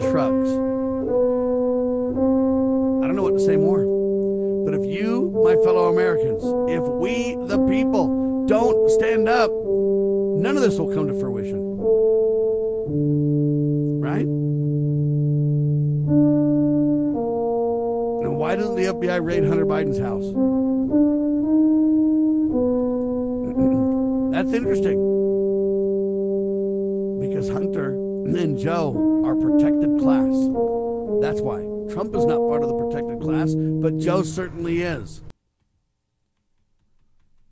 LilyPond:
\new Staff \with { instrumentName = "tuba" } { \time 4/4 \tempo 4 = 56 c'4 b4 c'4 g4~ | g4 a4 b4 c'4 | a4 g2 a4 | d2. d'4 |
ais2 g4 c'8 d'8 | dis'4 b4 c'4 g4~ | g2. dis'8 d'8 | c'8 ais8 gis4 ais4 dis4 | }